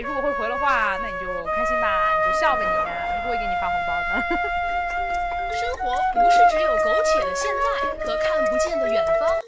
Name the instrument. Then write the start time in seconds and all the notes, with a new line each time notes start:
flute
0.02 C#5
1.44 D#5
2.85 F5
5.77 F#5
6.14 F5
6.50 D#5
7.21 C#5
7.96 D#5
8.69 E5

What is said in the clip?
如果会回的话，那你就开心吧，你就笑吧，你不会给你发红包的。生活不是只有苟且的现在和看不见的远方，